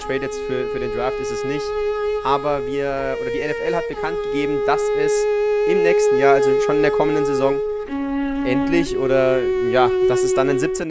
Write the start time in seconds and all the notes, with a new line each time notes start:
0.00 G#4
2.97 A#4
3.93 G#4
7.87 C#4
8.86 F#4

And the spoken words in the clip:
Trade jetzt für, für den Draft ist es nicht. Aber wir, oder die NFL hat bekannt gegeben, dass es im nächsten Jahr, also schon in der kommenden Saison, endlich oder ja, dass es dann ein 17.